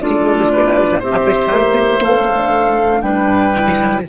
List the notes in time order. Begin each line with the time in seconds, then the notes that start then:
0.00 D4 F4 A4 D5
0.52 B4
0.99 C4 G4 C5 E5
1.50 A#3
2.00 A3 A4 F5
3.01 G3 D4 B4 G5
3.53 E4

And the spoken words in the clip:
signos de esperanza, a pesar de todo. A pesar de